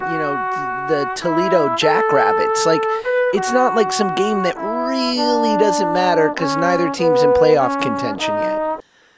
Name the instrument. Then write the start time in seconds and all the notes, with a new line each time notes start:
trombone
0.00 F#4
1.21 E4
1.81 A4
3.04 B4
3.36 F#4
4.56 E4
5.16 D4
6.38 C#4
6.97 B3
7.57 C#4
8.18 D#4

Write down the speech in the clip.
you know, the Toledo Jackrabbits. Like it's not like some game that really doesn't matter cuz neither team's in playoff contention yet.